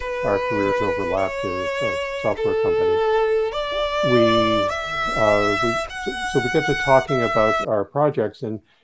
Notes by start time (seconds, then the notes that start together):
0.00 B4
1.17 C#5
2.36 A4
3.52 D5
4.68 E5
5.89 F#5
7.07 E5